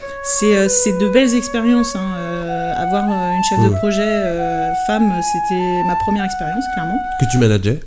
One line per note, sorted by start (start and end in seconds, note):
0.00 0.62 C#5
0.64 1.19 B4
1.19 2.43 C#5
2.45 3.07 F#5
3.07 3.69 A5
3.71 4.33 E5
4.35 4.95 F#5
4.95 5.57 G#5
5.57 6.17 A5
6.17 7.40 F#5